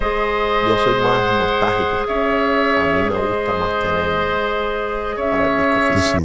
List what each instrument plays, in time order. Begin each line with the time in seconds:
0.00 bassoon G#3, clarinet G#4, oboe C5, flute D#5
1.00 flute F#5
2.07 bassoon C#4, oboe C#5, flute E5
3.10 bassoon G#3, oboe C5, flute D#5
5.16 bassoon C#4, oboe C#5, flute E5